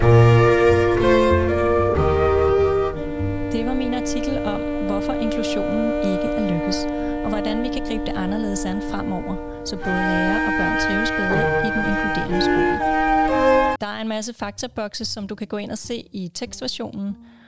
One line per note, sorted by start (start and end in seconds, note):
0.00 0.47 A#2
0.00 1.95 F4
0.00 1.00 A#4
0.00 0.99 D5
0.47 0.97 A#3
0.98 1.47 A3
0.98 1.46 C5
0.98 1.49 C5
1.46 1.96 A#3
1.46 13.26 A#4
1.46 1.96 D5
1.95 2.94 D#3
1.95 2.93 G4
1.95 2.94 D#5
2.94 9.82 A#3
2.94 9.83 D4
2.94 9.80 F5
9.80 11.31 D#4
9.80 12.28 D#4
9.80 12.26 G5
11.34 11.80 D#3
11.80 12.30 D#4
12.28 12.80 D4
12.28 12.77 F4
12.28 12.80 G#5
12.78 13.76 D#4
12.78 13.29 D#4
12.78 13.29 G5
13.28 13.76 C4
13.28 13.76 C5
13.28 13.76 G#5